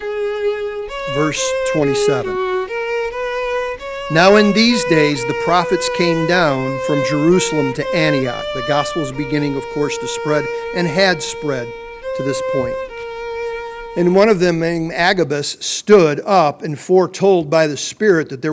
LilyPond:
\new Staff \with { instrumentName = "violin" } { \time 4/4 \tempo 4 = 135 gis'2 cis''4 c''4 | gis'4 fis'4 ais'4 b'4~ | b'8 cis''2 b'4 ais'8~ | ais'8 b'2 c''4.~ |
c''8 ais'4 c''4 d''4.~ | d''8 ais'2.~ ais'8~ | ais'2. c''4~ | c''4 ais'2. | }